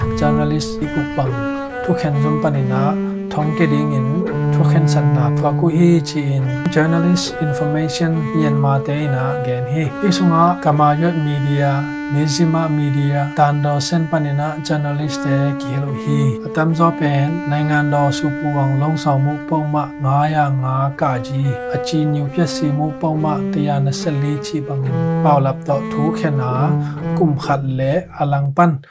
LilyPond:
\new Staff \with { instrumentName = "double bass" } { \time 4/4 \tempo 4 = 70 a4 d'8 cis'8 b8 a8 g4 | a4 d2~ d8 d'8 | cis'8 b4 a4 b4 cis'8~ | cis'8 d'2.~ d'8~ |
d'4. cis'4 a4 d'8~ | d'1~ | d'8 c'8 b4 c'4 g4 | gis4 e4 a4 d8 e8 | }